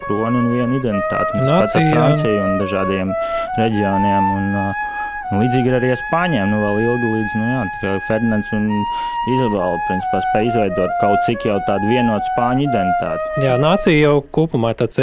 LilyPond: \new Staff \with { instrumentName = "flute" } { \time 4/4 \tempo 4 = 138 cis''2 dis''4 e''4 | fis''8 e''8 dis''4 cis''4 e''4 | fis''8 gis''8 a''4 gis''2 | fis''4 gis''2.~ |
gis''1 | ais''2 gis''4 fis''4 | f''8 dis''8 f''4 cis''8 fis''8 gis''4 | fis''4 f''4 dis''2 | }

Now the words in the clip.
kroni un vienu identitāti. Tas pats ar Franciju un dažādiem reģioniem. Un, uh, Līdzīgi ir arī ar spāņiem. Nu, vēl ilgi līdz nu, jā, Ferdinands un Izabela principā, spēja izveidot kaut cik jau tādu vienotu spāņu identitāti. Jā, nācija jau kopumā ir tāds